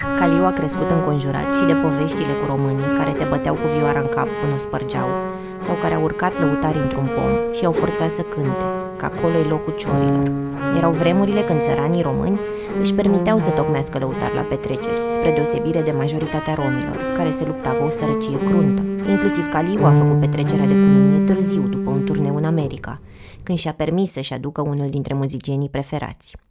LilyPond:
\new Staff \with { instrumentName = "double bass" } { \time 4/4 \tempo 4 = 85 cis'4 fis4 cis'4 gis4 | cis'8 c'8 ais4 gis4 fis4 | gis4 cis'8 c'8 ais4 gis4 | fis4 gis4 cis4 cis'8 c'8 |
ais4. gis8 g8 f8 dis4 | gis4 ais2 dis'8 d'8 | c'4 ais8 a8 g4 d'4 | d4 g2. | }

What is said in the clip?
Caliu a crescut înconjurat și de poveștile cu românii care te băteau cu vioara în cap până o spărgeau, sau care au urcat lăutari într-un pom și au forțat să cânte, că acolo e locul ciorilor. Erau vremurile când țăranii români își permiteau să tocmească lăutar la petreceri, spre deosebire de majoritatea romilor, care se lupta cu o sărăcie cruntă. Inclusiv Caliu a făcut petrecerea de cununie târziu, după un turneu în America, când și-a permis să-și aducă unul dintre muzicienii preferați,